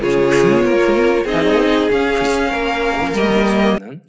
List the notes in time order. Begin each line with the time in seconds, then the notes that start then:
0.00 C#3 F4 G#4 C#5
0.62 A#3 A#4
1.24 C4 D#4 G#4 D#5
1.89 C#4 F5
2.49 A#3 A#4
3.13 G3 A#3 D#5